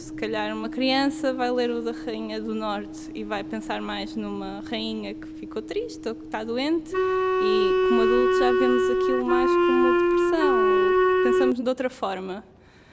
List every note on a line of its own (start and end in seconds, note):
0.00 6.91 D#4
6.91 9.22 F#4
9.26 10.37 F4
10.37 11.52 F#4